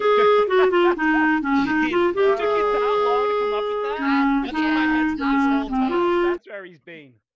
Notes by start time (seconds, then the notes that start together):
0.00 G#4
0.47 F#4
0.70 F4
0.96 D#4
1.42 C#4
1.65 D#4
1.90 F4
2.14 G4
2.38 G#4
3.98 C#4
4.51 D#4
5.16 C#4
5.68 C4
5.89 F4